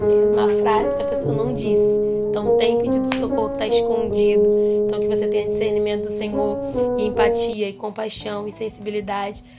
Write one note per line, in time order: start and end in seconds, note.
0.00 0.80 G#3
0.81 1.22 C#4
1.24 1.63 C#3
1.63 2.45 G#3
2.45 2.86 A#3
2.86 3.27 C4
3.29 3.68 C#4
3.68 4.09 A#3
4.09 6.32 G#3
6.32 6.73 C#4
6.73 7.14 B3
7.15 7.53 A#3